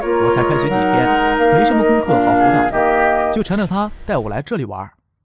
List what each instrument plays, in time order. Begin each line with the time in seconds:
0.00 bassoon A#3, clarinet F4, oboe A#4, flute C#5
0.35 bassoon G#3
0.68 bassoon F#3, clarinet D#4, flute F#5
1.05 bassoon G#3
1.37 bassoon A#3, flute F5
1.70 flute D#5
2.03 bassoon A#2, clarinet D4, flute F5
2.38 oboe G#4
2.70 bassoon D#3, clarinet A#3, oboe G4, flute D#5